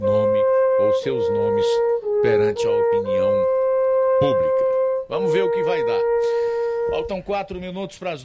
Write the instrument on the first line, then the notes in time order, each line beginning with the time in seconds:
horn
0.00 C5
1.03 A#4
2.02 G#4
2.55 A#4
3.04 C5
5.11 A#4